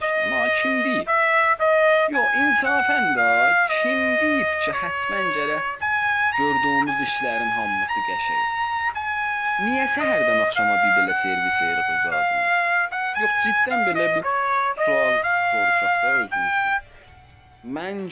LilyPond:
\new Staff \with { instrumentName = "trumpet" } { \time 4/4 \tempo 4 = 114 dis''2 e''4 dis''4 | gis''4 fis''4 f''4 dis''4~ | dis''4 cis''2 gis''4 | ais''4 gis''2 ais''4~ |
ais''4 gis''2 dis''4 | f''4 fis''2 f''4~ | f''8 fis''8 gis''4 f''8 dis''8 cis''4 | dis''4 f''2 g''4 | }